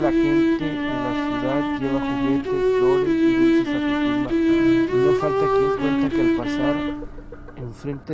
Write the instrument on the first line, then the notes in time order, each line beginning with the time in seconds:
viola
0.00 E4
0.59 D4
1.81 C#4
2.45 F#4
3.05 E4
3.65 D4
4.30 E4
4.88 F#4
5.18 G4
5.77 C#4
6.11 E4
6.43 D4